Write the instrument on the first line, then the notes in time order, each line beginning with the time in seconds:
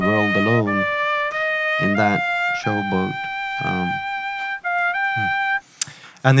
trumpet
0.00 D#5
0.66 D5
1.31 D#5
1.95 F5
2.63 G5
4.63 F5
4.93 G5